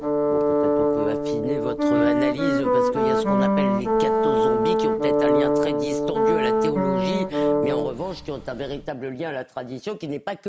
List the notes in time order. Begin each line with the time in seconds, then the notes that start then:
0.00 D3
1.77 D4
2.35 C#4
2.62 B3
2.93 A3
3.23 G3
3.84 A3
4.98 D3
6.13 A3
6.74 F#3
7.30 D3